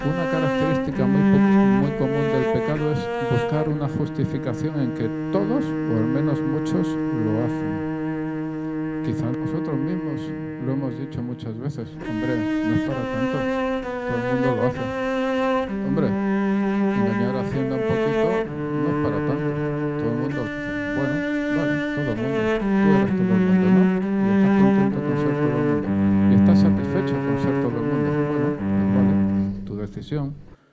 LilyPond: \new Staff \with { instrumentName = "cello" } { \time 4/4 \tempo 4 = 65 c'4 g4 a4 ais4 | dis1~ | dis1~ | dis4 dis'4 c'4 b4 |
c'4 g2 a4 | d2 d'2 | a8 g8 fis4 g4 d4 | g,4 cis4 d4 g,4 | }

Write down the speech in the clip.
una característica muy, muy común del pecado es buscar una justificación en que todos, o al menos muchos, lo hacen. Quizá nosotros mismos lo hemos dicho muchas veces, hombre, no es para tanto, todo el mundo lo hace. Hombre, engañar a Hacienda un poquito no es para tanto, todo el mundo lo hace. Bueno, vale, todo el mundo. Tú eres todo el mundo, ¿no? Y estás contento con ser todo el mundo. Y estás satisfecho con ser todo el mundo. Bueno, pues vale, tu decisión,